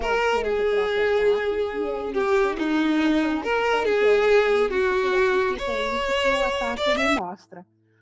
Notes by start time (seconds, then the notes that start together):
0.01 A#4
0.43 G#4
2.13 G4
2.58 D#4
3.43 A#4
3.85 G#4
4.70 F#4
5.58 C#5
6.76 D5
6.97 E5